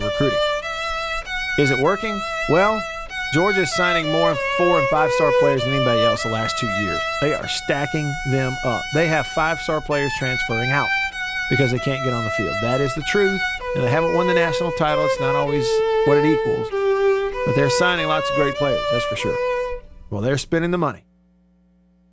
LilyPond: \new Staff \with { instrumentName = "violin" } { \time 4/4 \tempo 4 = 97 d''4 e''4 fis''4 e''4~ | e''4 fis''4 e''8 d''8 cis''4 | b'4 d''4 e''2 | fis''1 |
a''8 fis''8 g''4 fis''4 e''4~ | e''4 fis''4 b'2 | c''8 b'8 a'2 g'4 | b'4 cis''4 d''4 b'4 | }